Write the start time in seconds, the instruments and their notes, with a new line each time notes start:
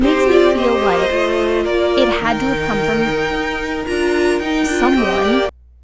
0.01 cello C4, viola D#4, violin G4 C5
0.28 viola F4, violin D5
0.52 viola G4, violin C5 D#5
0.81 cello A#3
1.10 cello A3, viola F4
1.63 cello A#3, violin A#4 D5
2.21 cello D#3, viola D#4, violin G5
3.30 cello D#4
3.86 cello D4, viola F4, violin A#5
4.39 cello D#4, viola D#4, violin G5
4.64 cello D4, viola F4
4.94 cello C4, viola G4, violin D#5
5.22 cello A#3, violin D5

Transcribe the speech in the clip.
makes me feel like it had to have come from someone